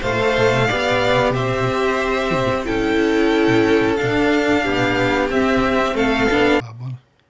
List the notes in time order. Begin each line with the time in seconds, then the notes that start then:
0.00 A3 A4 C5 F5
0.66 B3 G4 D5
1.33 C4 C5 E5
2.65 C#4 E4 A4 G5
3.96 D4 F5
4.62 B3 G4
5.29 C4 E5
5.94 A3 A4 F5
6.30 B3 D4